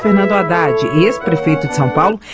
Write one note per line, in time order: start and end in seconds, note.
0.00 0.48 G#3
0.00 1.42 E4
0.00 0.48 B4
0.00 0.49 E5
0.48 1.19 A3
0.48 0.96 A4
0.48 1.20 C#5
0.97 1.21 B4
1.20 1.68 A#3
1.20 1.68 C#5
1.20 2.13 F#5
1.42 1.65 C#4
1.67 2.13 B3
1.67 2.13 D4
1.67 1.91 B4
1.91 2.13 A4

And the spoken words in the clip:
Fernando Haddad, ex-prefeito de São Paulo